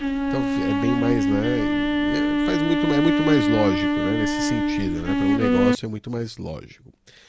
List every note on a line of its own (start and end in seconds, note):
0.00 1.42 C#4
1.42 5.03 D4
5.06 5.40 C#4
5.40 5.75 B3